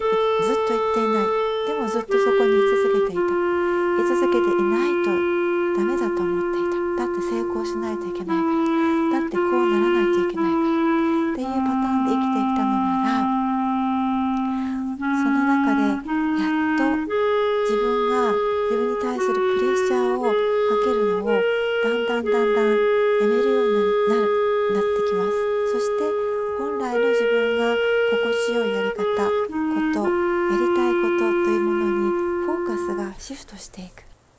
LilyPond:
\new Staff \with { instrumentName = "clarinet" } { \time 4/4 \tempo 4 = 58 a'2 g'4 f'4~ | f'1 | e'4 f'4 e'4 c'4~ | c'2~ c'8 cis'4 dis'8~ |
dis'8 gis'2 fis'4 gis'8~ | gis'8 ais'4 gis'2~ gis'8~ | gis'2 ais'2 | gis'8 dis'8 f'2. | }